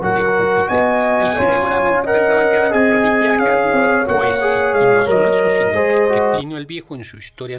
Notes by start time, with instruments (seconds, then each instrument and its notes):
0.00 tuba F#3, trombone F#4, horn A#4, trumpet F#5
0.68 tuba B3, horn D#5, trumpet G#5
1.36 tuba C#4, trombone F4, horn C#5
2.03 trombone A#4, horn D#5, trumpet F#5
2.70 tuba C4, trombone G#4, trumpet G#5
3.38 tuba C#4, horn C#5, trumpet F5
3.72 tuba C4
4.05 tuba A#3, trombone F#4, trumpet F#5
4.40 trombone G#4
4.73 tuba G#3, trumpet F5
5.06 tuba F#3, trombone A#4, trumpet D#5
5.72 tuba G#3, trombone G#4, horn C5
6.09 trombone F#4